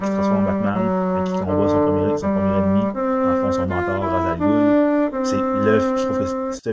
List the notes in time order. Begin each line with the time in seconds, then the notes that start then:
0.00 G3
0.73 F#3
1.46 D3
2.21 G3
2.93 C4
3.69 F4
4.00 E4
4.39 D4
5.11 C4